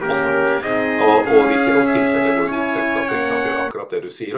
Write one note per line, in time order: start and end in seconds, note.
0.00 0.61 A#3
0.00 0.61 C#4
0.00 0.62 G4
0.00 0.61 A#4
0.61 1.23 C4
0.61 1.23 D#4
0.61 2.46 G#4
0.61 1.23 D#5
1.25 2.45 C#4
1.25 3.09 C#4
1.25 1.86 F5
1.86 2.48 E5
2.45 3.07 E4
2.45 3.69 C#5
2.45 3.08 G#5
3.08 3.71 A#3
3.08 3.71 C#4
3.08 3.70 F#5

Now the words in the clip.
også. Og, og vi ser jo tilfeller hvor selskaper sant, gjør akkurat det du sier.